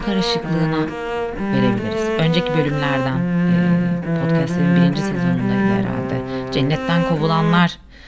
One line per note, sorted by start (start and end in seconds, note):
0.00 0.43 A#3
0.43 0.88 D#3
0.88 1.33 A#3
1.39 1.78 G3
1.78 2.22 A3
2.22 2.67 B3
2.70 3.12 C4
3.12 4.02 F3
4.05 4.48 E3
4.48 4.93 F3
4.93 5.15 G3
5.15 5.37 F3
5.40 5.83 G3
5.83 6.72 C3
6.72 7.16 C4
7.17 7.61 G#3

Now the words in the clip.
karışıklığına verebiliriz. Önceki bölümlerden e, podcastlerin birinci sezonundaydı herhalde. Cennetten kovulanlar